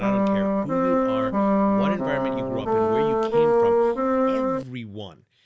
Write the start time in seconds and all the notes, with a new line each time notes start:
0.00 G3
0.67 C4
1.31 G3
1.97 C3
2.64 A3
3.30 A#3
3.94 C4